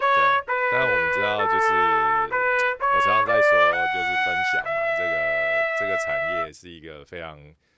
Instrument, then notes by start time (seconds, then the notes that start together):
trumpet
0.00 C#5
0.47 B4
1.37 A4
2.31 B4
2.80 C#5
3.27 D5
3.72 F#5
4.64 E5